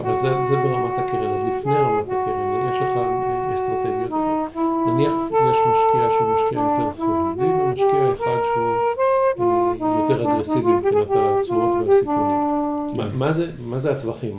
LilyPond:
\new Staff \with { instrumentName = "saxophone" } { \time 4/4 \tempo 4 = 147 fis'1 | gis'4 fis'2.~ | fis'2 dis'4 e'4~ | e'4 a'2. |
d'4 e'4 fis'4 g'4 | ais'2 c''4 f'4 | dis'4 d'8 dis'8 f'8 g'16 gis'16 g'4 | f'4 g'8 d'2~ d'8 | }